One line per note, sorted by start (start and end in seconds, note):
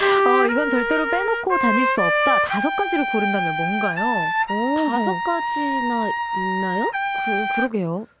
0.00 0.48 G4
0.48 1.47 A#4
1.49 1.97 C5
1.97 2.46 D5
2.49 3.95 G5
3.95 4.45 A5
4.47 6.92 A#5
6.92 7.67 G5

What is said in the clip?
어, 이건 절대로 빼놓고 다닐 수 없다. 다섯 가지를 고른다면 뭔가요? 오. 다섯 가지나 있나요? 그, 그러게요.